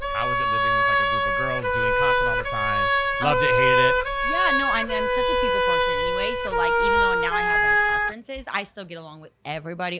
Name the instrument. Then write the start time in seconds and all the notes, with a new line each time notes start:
oboe
0.00 C#5
1.62 B4
2.44 C#5
3.29 B4
4.04 C#5
4.88 B4
6.51 A#4
7.30 G#4